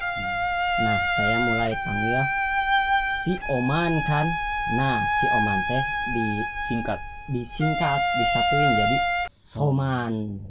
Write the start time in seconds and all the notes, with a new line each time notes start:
0.00 F5
1.69 G5
3.41 G#5
7.59 F5